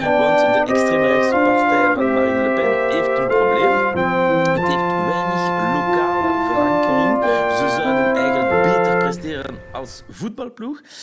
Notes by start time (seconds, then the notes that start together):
0.00 B3 D4 D5 G5
0.67 C4 G4 C5 D#5
1.31 D4 F4 F5
1.67 B4
1.95 C4 G4 C5 E5
2.61 A#3
3.29 A3 F4 F5
3.59 G3
3.94 F3 C4 G5
4.27 E3
4.57 F3 F4 A5
5.87 F4
6.20 E4
6.53 D4 D5
6.87 C4
7.21 A#3 G5
7.83 C4 E4 C5
8.15 F5
8.50 F3 A4